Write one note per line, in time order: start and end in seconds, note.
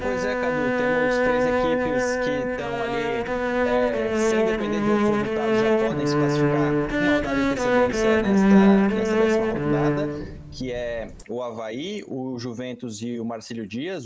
0.00 2.59 B3
2.59 3.25 A#3
3.27 3.93 B3
3.93 4.59 A3
4.59 5.24 G#3
5.24 5.90 A3
5.90 6.89 D3
6.90 7.23 D4
7.25 7.56 C#4
7.56 7.89 B3
7.92 8.24 A3
8.24 8.89 G3
8.89 9.54 A3
9.54 10.20 D3